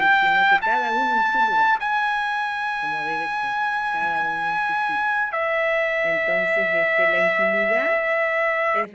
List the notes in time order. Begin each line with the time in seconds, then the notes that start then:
0.00 G5
0.61 A5
1.80 G#5
5.32 E5